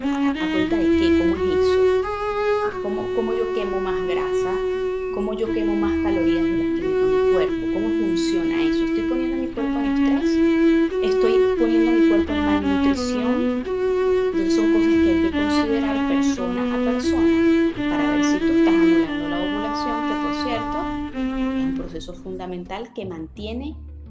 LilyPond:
\new Staff \with { instrumentName = "viola" } { \time 4/4 \tempo 4 = 88 cis'8 dis'8 e'4 fis'4 gis'4 | fis'1 | e'2 fis'4 e'4~ | e'2 cis'4 e'4 |
fis'4 e'4 d'8 cis'8 b4 | fis'4 e'4. d'8 cis'4 | b4 e'4 d'4 e'4 | d'2. c'4 | }